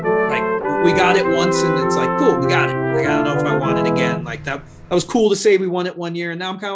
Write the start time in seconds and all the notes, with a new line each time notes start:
0.00 F#3 A3 A4 D5
0.30 C5
0.61 G3 D4 G4 B4
0.92 F3
1.21 E3 C4 C5
1.53 B4
1.80 F3 A4
2.14 F4
2.39 C3 G4
2.71 E4
2.90 A#3
3.02 D3 A3 F4
3.30 B3 D4
3.47 A3 C4
3.62 E3 G#3 B3 E4